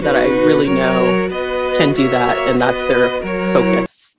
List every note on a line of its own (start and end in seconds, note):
0.00 0.66 B2
0.00 0.62 D#4
0.00 0.64 F#4
0.00 0.64 B4
0.62 1.30 F#3
0.62 3.53 F#4
0.62 1.28 A#4
0.62 1.28 C#5
1.28 1.94 B3
1.28 1.93 B4
1.28 1.95 D#5
1.96 2.56 A#3
1.96 2.58 C#5
1.96 2.58 E5
2.56 3.21 B3
2.56 3.20 B4
2.56 3.22 D#5
3.20 3.86 F#3
3.20 3.85 A#4
3.20 3.86 C#5
3.58 3.86 E4